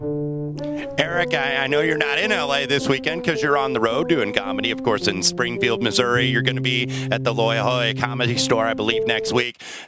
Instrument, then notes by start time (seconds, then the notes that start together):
tuba
0.00 D3
0.56 D4
0.80 C#4
1.12 B3
1.68 A3
2.21 B3
2.78 C4
3.05 B3
3.32 A3
3.89 B3
4.43 C4
5.00 F3
5.54 G3
6.14 C3
8.32 C4
8.89 A3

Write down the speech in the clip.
Eric, I, I, know you're not in LA this weekend because you're on the road doing comedy. Of course, in Springfield, Missouri, you're going to be at the La Jolla Comedy Store, I believe, next week.